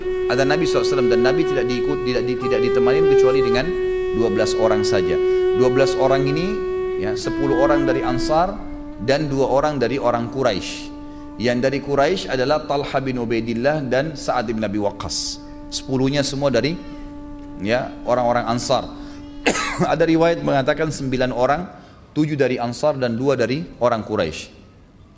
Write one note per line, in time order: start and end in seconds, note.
0.00 2.40 F#4
2.40 3.60 G4
3.61 7.21 F#4
7.22 8.41 E4
8.41 21.61 D4